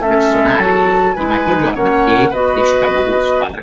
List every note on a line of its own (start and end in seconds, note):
0.00 0.29 A3
0.00 0.59 C#4
0.00 1.15 A4
0.00 0.56 E5
0.29 0.58 G#3
0.56 1.15 F#3
0.56 1.16 F#4
0.56 1.13 A5
1.13 1.74 G#3
1.13 1.45 E4
1.13 1.73 B4
1.13 1.71 G#5
1.45 1.74 D#4
1.74 2.32 A#3
1.74 2.32 C#4
1.74 2.30 C#5
1.74 2.32 F#5
2.30 3.44 B3
2.30 3.44 F#4
2.30 3.44 B4
2.30 3.44 D#5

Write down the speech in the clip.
personale di Michael Jordan e dei Chicago Bulls, squadra